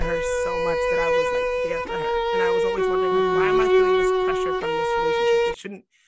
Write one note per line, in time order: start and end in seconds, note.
0.01 1.85 B4
1.87 2.77 A#4
2.77 4.61 F#4
4.61 5.53 A#4